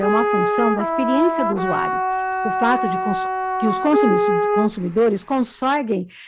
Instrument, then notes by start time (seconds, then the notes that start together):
trombone
0.00 G#4
0.78 E4
1.56 F#4
3.92 G#4